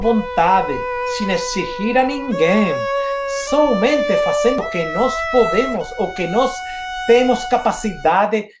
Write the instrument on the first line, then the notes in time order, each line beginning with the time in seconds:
violin
0.02 B4
2.31 C#5
3.46 D5
4.60 E5
5.80 F#5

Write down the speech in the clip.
vontade, sem exigir a ninguém, somente fazendo o que nós podemos, o que nós temos capacidade